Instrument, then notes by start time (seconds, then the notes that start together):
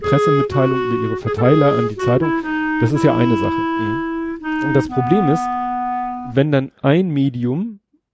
clarinet
0.01 G#4
0.48 F#4
1.24 G#4
1.36 G#4 A4
1.96 F#4
2.19 E4
2.42 D#4
2.92 E4
4.39 D#4
4.87 B3